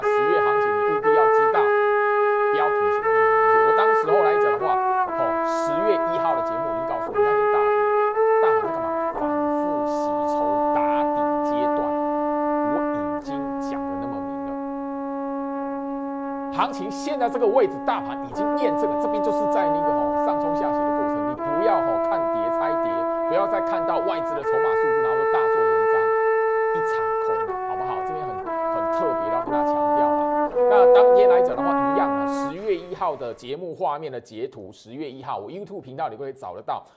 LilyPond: \new Staff \with { instrumentName = "trombone" } { \time 4/4 \tempo 4 = 59 gis'4 a'8 gis'4. a'4 | gis'8 fis'8 e'2 gis'4 | a'8 e'8 d'2.~ | d'4 cis'2.~ |
cis'2 d'2~ | d'4 e'2. | a'2. fis'4 | e'4 d'4 b4 cis'4 | }